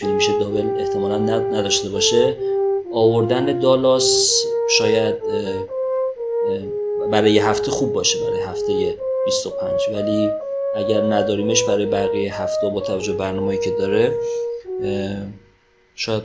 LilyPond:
\new Staff \with { instrumentName = "horn" } { \time 4/4 \tempo 4 = 127 gis'4 g'2. | a'4 g'4 f'2 | g'4 ais'2 a'8 ais'8 | c''4 ais'4 gis'2~ |
gis'4 ais'4 gis'4 c''4 | cis''4 dis''4 cis''2 | b'4 ais'4 dis''4 cis''8 gis'8 | ais'2. fis'4 | }